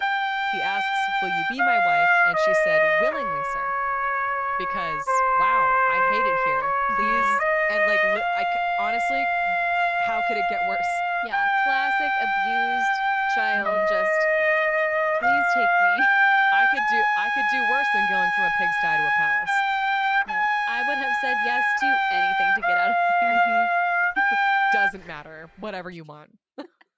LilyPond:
\new Staff \with { instrumentName = "trumpet" } { \time 4/4 \tempo 4 = 77 g''2 f''4 dis''4 | cis''2~ cis''8 c''4.~ | c''8 cis''4 dis''4 f''4.~ | f''2~ f''8 g''4.~ |
g''4. dis''2 f''8~ | f''8 g''4 gis''2~ gis''8~ | gis''4 g''4 gis''2 | g''4 f''2 g''4 | }